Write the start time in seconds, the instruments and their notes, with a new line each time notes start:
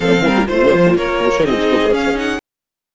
0.00 cello F3, viola C4, violin A4 F5
0.23 cello G3, violin A#4
0.43 viola F4, violin C5
0.49 cello A3
0.72 cello F3
0.94 cello A#3, violin A#4 C#5
1.42 cello C4, viola D#4, violin G#4 D#5
1.91 cello C#4, viola C#4, violin F5
2.14 viola D#4, violin F#5